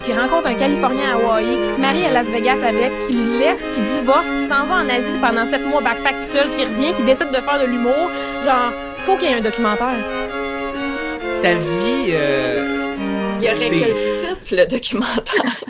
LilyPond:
<<
  \new Staff \with { instrumentName = "violin" } { \time 4/4 \tempo 4 = 134 dis''2. d''4 | dis''4 c''2 ais'4 | dis''4 f''4 dis''2 | f''2 dis''2 |
f''1 | gis''4 fis''4 gis''8 fis''8 f''4 | fis''4 f''8 dis''8 cis''4 dis''4 | f''4 dis''4 cis''4 c''4 | }
  \new Staff \with { instrumentName = "violin" } { \time 4/4 c''4 ais'4 c''4 ais'4~ | ais'4 gis'2 g'4 | gis'1~ | gis'2. c''4 |
cis''1~ | cis''2 dis''4 cis''4~ | cis''4 c''4 ais'4 gis'4~ | gis'4 ais'4 gis'8 g'8 gis'4 | }
  \new Staff \with { instrumentName = "viola" } { \time 4/4 g'4. f'8 g'4 f'4 | dis'2. cis'4 | dis'4 cis'4 c'2 | cis'2 dis'4 gis'4~ |
gis'1~ | gis'4 ais'4 gis'2 | cis'8 dis'8 f'2 dis'4 | cis'4. ais8 dis'2 | }
  \new Staff \with { instrumentName = "cello" } { \time 4/4 c'4 g4 gis4 ais8 gis8 | g8 dis8 gis2 ais4 | c'4 cis'4 gis2 | cis'2 c'4 gis4 |
cis'1 | c'4 ais4 c'4 cis'4 | ais4 a4 ais4 c'4 | cis'4 g4 dis4 gis4 | }
>>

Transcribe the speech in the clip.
qui rencontre un Californien à Hawaï, qui se marie à Las Vegas avec, qui le laisse, qui divorce, qui s'en va en Asie pendant sept mois backpack tout seul, qui revient, qui décide de faire de l'humour. Genre, faut qu'il y ait un documentaire. Ta vie. euh, Il y aurait quel titre, le documentaire?